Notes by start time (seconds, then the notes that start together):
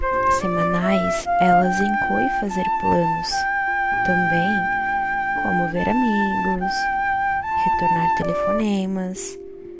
0.01 C5
0.39 D5
0.81 E5
1.25 F5
1.62 G5
2.48 A5
3.30 G5
5.74 A5
6.60 G5
7.42 A5
8.21 D5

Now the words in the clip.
semanais, elas incluem fazer planos também, como ver amigos, retornar telefonemas,